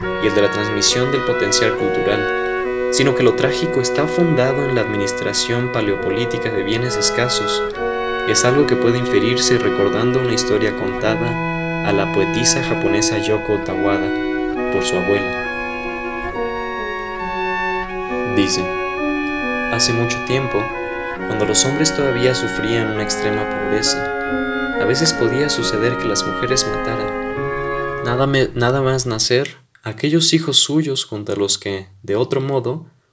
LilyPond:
<<
  \new Staff \with { instrumentName = "oboe" } { \time 4/4 \tempo 4 = 68 cis''4 dis''8 e''8 fis''4 dis''4~ | dis''2.~ dis''8. e''16~ | e''8. fis''4 dis''2~ dis''16~ | dis''8 gis''2. fis''8~ |
fis''8 gis''2 ais''4 a''8~ | a''16 gis''2.~ gis''8. | fis''2. f''4~ | f''4 dis''2 cis''4 | }
  \new Staff \with { instrumentName = "trumpet" } { \time 4/4 ais'4 b'4 cis''4 b'4~ | b'1~ | b'8. cis''4 b'2~ b'16~ | b'1~ |
b'8 dis''4 cis''2~ cis''8~ | cis''8 d''8 cis''8 d''4. cis''8 b'8 | ais'2 gis'2 | ais'2 gis'2 | }
  \new Staff \with { instrumentName = "cello" } { \time 4/4 fis'1~ | fis'2.~ fis'8. gis'16~ | gis'8. fis'2.~ fis'16~ | fis'8 e'2. fis'8~ |
fis'4. f'4 fis'4.~ | fis'2. f'4 | cis'2 c'4 cis'4~ | cis'2 c'4 f'4 | }
  \new Staff \with { instrumentName = "tuba" } { \time 4/4 fis4 b4 ais4 b4~ | b2~ b8. ais4 gis16~ | gis8. ais4 b2~ b16~ | b8 e2 e'4 dis'8~ |
dis'8 b2 ais8 gis8 fis8~ | fis8 b8 cis'8 d'8 b4 cis'4 | fis2 gis4 cis'8 c'8 | ais8 gis8 fis4 gis4 cis4 | }
>>